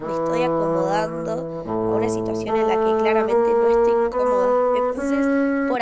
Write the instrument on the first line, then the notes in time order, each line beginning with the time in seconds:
bassoon
0.00 E3
1.64 A2
2.46 A3
3.28 A#3
4.11 B3
4.96 C#4